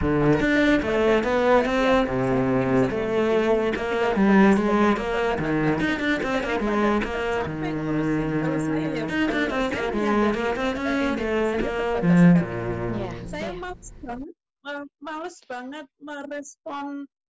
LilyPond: \new Staff \with { instrumentName = "cello" } { \time 4/4 \tempo 4 = 145 d4 d'4 a4 b4 | c'4 c2 a4~ | a4 ais4 g4 gis4 | ais4 dis4 dis'8 d'8 c'8 ais8 |
gis4 ais4 dis2~ | dis2 dis'8 d'8 c'8 ais8 | gis4 ais8 c'8 cis'4 a4 | ais4 f4 ais,2 | }